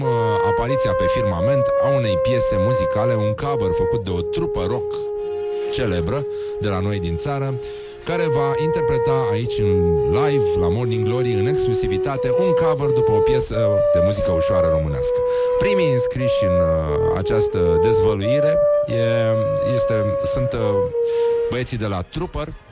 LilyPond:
\new Staff \with { instrumentName = "horn" } { \time 4/4 \tempo 4 = 89 ais'4 c''4 cis''4 c''4~ | c''4 ais'4 gis'2~ | gis'1 | ais'2 gis'2 |
fis'2 b'4 a'4 | d''4 cis''4 b'2 | cis''4 a'8 gis'8 a'4 d''4 | cis''2~ cis''8 b'8 ais'4 | }